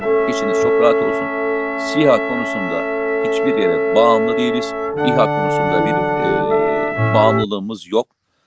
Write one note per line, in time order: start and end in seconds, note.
0.00 4.94 A3
0.00 4.97 C#4
0.00 7.20 A4
0.00 4.96 E5
4.94 5.68 D3
4.94 6.94 D4
4.94 6.45 F#5
5.73 5.95 E3
5.95 6.20 F#3
6.23 6.47 G3
6.47 6.96 A3
6.47 7.44 E5
6.94 7.44 A2
6.94 7.44 C#4
7.21 7.44 G4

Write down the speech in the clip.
İçiniz çok rahat olsun. SİHA konusunda hiçbir yere bağımlı değiliz. İHA konusunda bir e, bağımlılığımız yok.